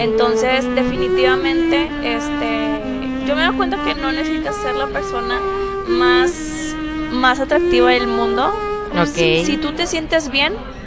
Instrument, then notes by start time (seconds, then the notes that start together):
viola
0.00 A3
0.48 B3
0.94 F#4
1.40 E4
1.88 D4
2.80 C4
3.74 D4
3.96 D#4
4.45 G#4
4.95 G4
5.86 F4
6.32 D#4
7.51 F4
7.96 G4
8.43 G#4
8.90 D4
9.15 F4
9.39 D#4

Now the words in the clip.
Entonces, definitivamente, este, yo me doy cuenta que no necesitas ser la persona más, más atractiva del mundo. Okay. Si, tú te sientes bien,